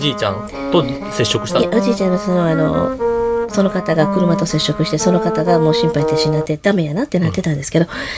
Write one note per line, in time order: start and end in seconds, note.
0.00 0.49 G#3
0.52 1.00 C#3
1.00 1.48 G#3
1.48 1.72 F3
1.72 1.97 G3
1.97 2.47 G#3
2.47 2.71 C#4
2.71 2.96 C4
2.98 3.48 A#3
3.48 3.97 G#3
3.97 4.47 G3
4.47 4.96 G#3
4.98 5.44 A3
5.44 5.94 A#3
5.96 6.46 D#3